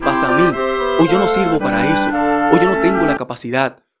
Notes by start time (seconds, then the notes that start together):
0.00 C3 E4 G4 C5
0.25 F4 D5
0.50 C4 G4 C5 E5
0.78 B3
1.06 A3 A4 F5
1.58 G3 D4 B4 G5
2.11 D3 A4 F5
2.64 A3 C#4 E5
2.93 G4